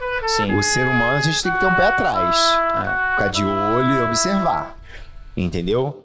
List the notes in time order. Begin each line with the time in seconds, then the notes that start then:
0.00 B4
0.21 A4
0.48 G#4
1.43 F#4
2.13 E4
2.85 F#4
3.33 E4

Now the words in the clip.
Sim. O ser humano a gente tem que ter um pé atrás. É. Ficar de olho e observar. Entendeu?